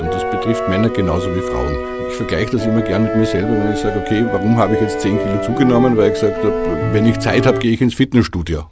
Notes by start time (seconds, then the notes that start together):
0.00 A#3 F#4 C#5 F#5
0.44 E5
0.86 B3 B4 D#5
2.56 C#4 E4 A4 E5
3.39 D4 F#5
3.81 C#4
4.21 B3 B4
4.66 A3
5.10 G3 E5
5.48 E3 G4 F#5
5.73 G5
5.92 A3 A4 E5
6.34 B3
6.79 A2 C#4
7.23 G4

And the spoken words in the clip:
Und das betrifft Männer genauso wie Frauen. Ich vergleiche das immer gern mit mir selber, wenn ich sage, okay, warum habe ich jetzt 10 Kilo zugenommen? Weil ich gesagt habe, wenn ich Zeit habe, gehe ich ins Fitnessstudio.